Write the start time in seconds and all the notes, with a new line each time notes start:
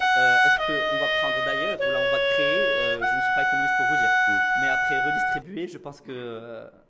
0.00 F#5
0.58 D#5
1.78 C#5
3.00 F#5